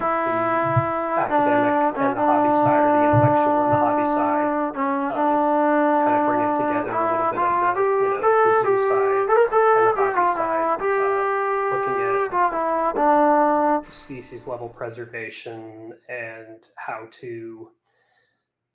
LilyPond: \new Staff \with { instrumentName = "trombone" } { \time 4/4 \tempo 4 = 139 e'2. d'4~ | d'8 cis'8 d'2.~ | d'2. cis'4 | d'1 |
e'4 f'4 g'4 a'4 | g'4. a'16 ais'16 a'4 g'8 f'8 | e'4 g'2.~ | g'8 f'8 e'4 d'2 | }